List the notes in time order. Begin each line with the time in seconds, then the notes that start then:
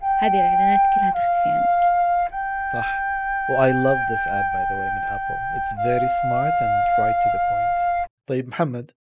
0.00 G5
1.13 F5
2.30 G5
5.76 F5